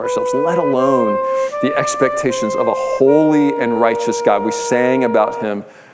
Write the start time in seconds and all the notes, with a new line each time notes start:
0.00 B4
0.75 C5
1.49 D5
2.26 C5
3.04 A#4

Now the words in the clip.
ourselves, let alone the expectations of a holy and righteous God. We sang about him